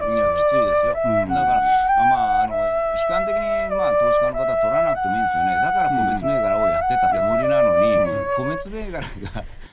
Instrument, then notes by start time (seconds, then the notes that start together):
flute
0.00 D5
0.94 E5
1.28 F#5
1.88 G5
2.16 F#5
2.49 E5
3.69 D5
4.33 E5
4.95 F#5
6.22 E5
6.81 F#5
7.12 E5
7.42 D5
8.04 C#5